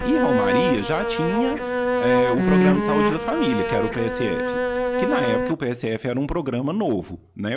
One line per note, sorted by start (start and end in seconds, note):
0.00 0.78 B3
0.78 1.57 A#3
1.58 2.37 B3
2.37 2.75 F#3
2.75 3.13 G#3
3.13 3.92 A#3
3.95 5.53 B3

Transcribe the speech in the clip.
E Romaria já tinha é, o programa de saúde da família, que era o PSF. Que na época o PSF era um programa novo, né?